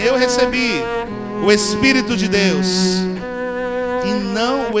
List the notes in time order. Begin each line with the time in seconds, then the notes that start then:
0.00 B3
0.54 A#3
1.06 G#3
2.11 F#3
3.19 B3
4.21 A#3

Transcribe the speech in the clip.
Eu recebi o Espírito de Deus, e não o